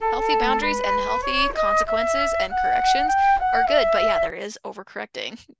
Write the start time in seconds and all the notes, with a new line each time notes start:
0.01 A4
0.61 B4
1.22 C#5
1.54 D#5
1.86 E5
2.49 F#5
3.08 G5
3.39 F#5
3.67 E5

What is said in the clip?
Healthy boundaries mm-hmm. and healthy consequences and corrections are good. But yeah, there is overcorrecting.